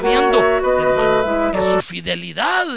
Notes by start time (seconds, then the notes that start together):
0.00 A#3 F#4 C#5 F#5
0.31 E5
0.62 B3 B4 D#5
0.95 A3
1.22 G#3 E4 E5
1.52 F#3 F#4 A4 D5